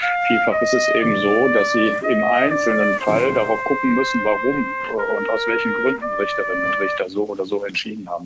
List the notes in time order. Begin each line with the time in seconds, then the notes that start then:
0.00 F5
0.51 D#5
1.00 D5
2.03 D#5
2.49 D5
3.00 C5
4.98 A#4
6.01 D5